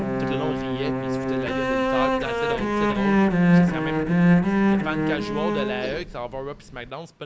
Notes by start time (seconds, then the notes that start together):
0.00 C3
1.48 C4
2.22 A#3
2.59 G#3
2.95 G3
3.31 F3
3.70 D#3
4.07 F3
4.43 G3
4.81 D#3
5.17 G#3